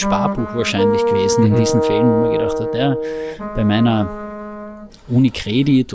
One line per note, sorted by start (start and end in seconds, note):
0.00 0.35 G3
0.35 0.73 G#3
0.76 1.48 A#3
1.48 3.35 D#3
3.39 4.89 G#3